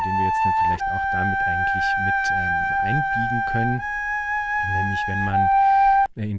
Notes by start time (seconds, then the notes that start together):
0.00 A5
0.79 G5
3.78 G#5
5.31 G5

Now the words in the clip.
den wir jetzt dann vielleicht auch damit eigentlich mit ähm, einbiegen können. Nämlich wenn man in